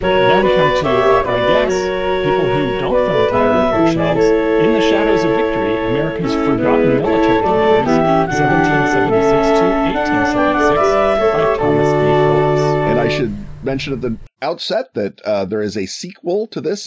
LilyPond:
<<
  \new Staff \with { instrumentName = "clarinet" } { \time 4/4 \tempo 4 = 145 cis''4 d''4 e''4 d''4 | cis''2. d''4 | e''4. d''8 cis''2~ | cis''2. a'4 |
b'4 cis''4 d''4 e''4 | fis''2 e''2 | fis''4 g''8 fis''8 e''2 | d''1 | }
  \new Staff \with { instrumentName = "flute" } { \time 4/4 ais'4 b'4 cis''4 b'4 | ais'2. b'4~ | b'4 a'8 gis'8 a'2~ | a'2. e'4~ |
e'4 a'2 g'4 | fis'8 g'8 a'2.~ | a'4 d''2 cis''4 | a'1 | }
  \new Staff \with { instrumentName = "viola" } { \time 4/4 fis'2 g'4 fis'4~ | fis'1 | b4 e'2.~ | e'2. cis'4 |
b4 e'4 a4 b8 cis'8 | d'2 cis'2 | d'2 b'4 a'8 g'8 | fis'1 | }
  \new Staff \with { instrumentName = "tuba" } { \time 4/4 fis4 b4 ais4 b4 | fis2. b8 a8 | gis8 fis8 e4 a2~ | a1 |
gis4 a4 fis4 e4 | d8 e8 fis8 g8 a2 | d'8 cis'8 b8 a8 g4 a4 | d1 | }
>>